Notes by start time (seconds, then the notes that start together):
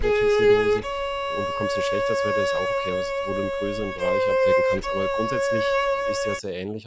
0.01 G#4
0.82 C#5
3.98 C5
4.83 C#5